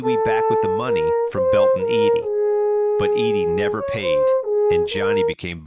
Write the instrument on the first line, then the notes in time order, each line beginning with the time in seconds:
horn
0.02 A4
0.86 A#4
1.34 C5
1.78 A#4
2.22 G#4
3.77 C#5
4.01 C5
4.43 G#4
4.91 A#4